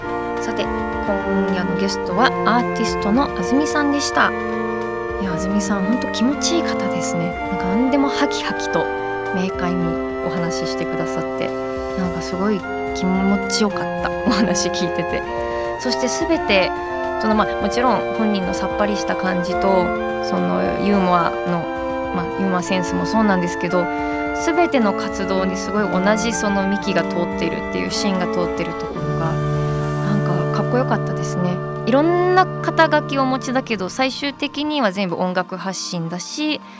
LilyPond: <<
  \new Staff \with { instrumentName = "trumpet" } { \time 4/4 \tempo 4 = 57 ais'2 c''4 d''4~ | d''4 dis''4 f''2 | g''4 e''2. | f''4 gis''4. ais''4 a''8~ |
a''8 g''2 f''8 g''4~ | g''4. a''4 f''4 e''8~ | e''8 f''8 g''8 e''2 d''8~ | d''1 | }
  \new Staff \with { instrumentName = "horn" } { \time 4/4 f'4 g'8 ais'4 a'8 ais'4~ | ais'2 c''4 ais'8 gis'8 | g'1 | gis'8 ais'8 c''4. d''8 e''8 f''8 |
e''8 d''4 c''2 d''8~ | d''8 c''8 ais'8 a'2~ a'8~ | a'4. ais'4 a'4 fis'8~ | fis'1 | }
  \new Staff \with { instrumentName = "saxophone" } { \time 4/4 d'2 f'2~ | f'4 dis'8 d'8 c'4 d'4~ | d'4 c'2.~ | c'4 f'2 g'8 f'8~ |
f'4. e'4 f'4.~ | f'8 e'2 d'4 cis'8~ | cis'8 d'2 cis'4 a8~ | a1 | }
  \new Staff \with { instrumentName = "double bass" } { \time 4/4 ais8 a8 g4 f4 ais4 | a4 g4 a4 ais4 | b4 c'2. | gis8 g8 f8 g8 gis8 ais8 c'8 d'8 |
c'8 ais2 a4 ais8~ | ais8 c'4 cis'4 d'4 a8 | g8 f4 g4 a4 d8~ | d1 | }
>>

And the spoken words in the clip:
さて今夜のゲストはアーティストの安住さんでした。いや安住さん本当気持ちいい方ですね。なんか何でもハキハキと明快にお話ししてくださってなんかすごい気持ちよかったお話聞いてて。そして全てそのまあもちろん本人のさっぱりした感じとそのユーモアの、まあ、ユーモアセンスもそうなんですけど全ての活動にすごい同じその幹が通っているっていう芯が通ってるところがなんかかっこよかったですね。いろんな肩書きをお持ちだけど最終的には全部音楽発信だし